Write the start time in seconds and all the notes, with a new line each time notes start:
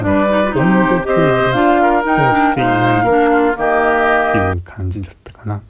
0.00 G3 D4 B4 D5
0.29 D#4
0.44 D#4 F4
0.54 C3 G4 C5
1.02 C4 G4 C5 D#5
1.52 D4 F4 F5
1.82 A#4
2.03 D#4 G5
2.29 D4
2.55 G#3 D#4 C5 F5
3.03 A#3 D4 A#4
3.31 F4
3.54 D#3 A#3 G4 D#5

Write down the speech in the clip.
音読慣れをしていないっていう感じだったかな。